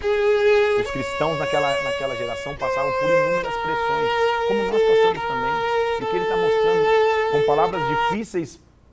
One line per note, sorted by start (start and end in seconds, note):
0.01 0.85 G#4
0.85 2.56 C#5
2.59 3.43 C5
3.43 4.71 A#4
4.71 5.14 A4
5.15 6.00 A#4
6.00 7.72 A4
7.73 8.15 A#4